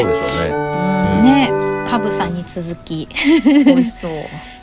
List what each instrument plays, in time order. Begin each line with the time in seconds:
0.00 tuba A3, trombone C#4, horn A4, trumpet E5
0.47 tuba D3, trombone D4, trumpet F#5
1.39 tuba G3, horn G4, trumpet B4